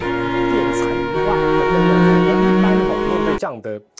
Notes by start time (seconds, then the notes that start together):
0.00 A#2 C#4 F4 A#4
1.12 D#3 D#4 F#4
1.70 F3
2.27 F#3
2.84 G#3